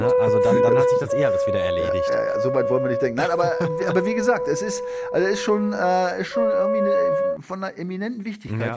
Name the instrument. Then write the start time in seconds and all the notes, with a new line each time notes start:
horn
0.00 B4
1.07 C#5
3.16 B4
6.31 C#5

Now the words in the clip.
Ne? Also dann, dann hat sich das eher alles wieder erledigt. Ja, ja, ja, so weit wollen wir nicht denken. Nein, aber, aber wie gesagt, es ist, also ist schon, äh, ist schon irgendwie eine, von einer eminenten Wichtigkeit, ja.